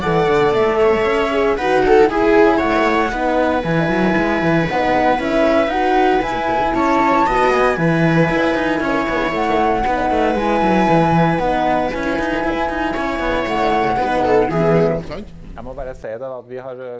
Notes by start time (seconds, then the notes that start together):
0.00 E3 A4 D5 F#5
0.27 D3
0.53 A3 E5
0.78 C#5
1.05 C#4
1.31 G#4
1.56 D#4 F#4 B4 F#5
1.86 A4
2.06 E4 G#4 G#5
2.57 A3 C#5 F#5
3.10 B3 D#4 B4
3.63 E3 E4 G#5
3.88 F#3
4.16 G#3
4.42 E3
4.68 B3 D#4 F#5
5.16 C#4 E4
5.22 E5
5.67 D#4 F#4 F#5
6.22 E4 G#5
6.74 C#4 C#5 A5
7.26 B3 F#4 D#5
7.52 G#5
7.76 E3 E4 B4
8.29 E4
8.54 D#4
8.80 C#4 C#5
9.09 B3
9.31 A3 F#5
9.83 B3 D#4 B4
10.10 A3
10.35 G#3 E4 G#5
10.61 F#3
10.88 E3
11.38 B3 D#4 F#5
11.90 C#4 E4 G#5
12.19 D#4
12.44 E4
12.69 D#4
12.93 C#4 C#5
13.19 B3
13.46 A3 F#5
13.96 B3 D#4 B4
14.23 A4
14.49 E3 B3 G#4 E5